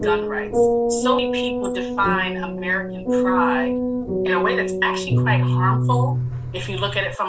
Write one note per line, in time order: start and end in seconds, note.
0.00 0.51 G#3
0.52 1.01 A#3
1.01 2.02 B3
2.04 3.05 F#3
3.05 4.07 B3
4.08 5.09 F#3
5.10 6.12 B2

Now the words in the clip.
gun rights. So many people define American pride in a way that's actually quite harmful if you look at it from